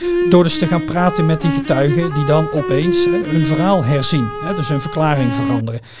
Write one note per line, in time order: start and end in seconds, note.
0.01 0.48 F4
0.48 0.94 D#4
0.95 1.40 G#4
1.40 1.63 C#4
1.64 1.87 D#4
1.87 1.99 F4
1.99 2.10 F#4
2.10 2.57 G#4
2.58 2.81 F#4
2.81 3.23 F4
3.23 3.70 D#4
3.71 5.11 G#4
5.14 5.60 C#4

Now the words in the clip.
Door dus te gaan praten met die getuigen die dan opeens hè, hun verhaal herzien. Hè, dus hun verklaring veranderen.